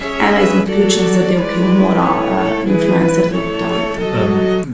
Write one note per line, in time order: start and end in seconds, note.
0.00 0.65 C#4
0.00 0.66 G#4
0.00 0.34 C#5
0.00 0.64 E5
0.35 0.66 B4
0.65 1.32 F#3
0.65 1.34 F#4
0.65 1.33 A4
0.65 2.01 D5
1.34 2.00 G#3
1.34 4.01 E4
1.34 2.34 B4
2.02 2.66 A3
2.02 2.66 C#5
2.37 2.66 A4
2.66 3.33 E3
2.66 3.00 G#4
2.66 3.32 B4
3.01 3.33 B4
3.32 4.00 A3
3.32 4.64 A4
3.32 3.98 C#5
4.00 4.64 F#3
4.00 4.64 F#4
4.00 4.64 D#5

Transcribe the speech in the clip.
ena izmed ključnih zadev, ki jo mora uh, influencer zagotavljati. Um,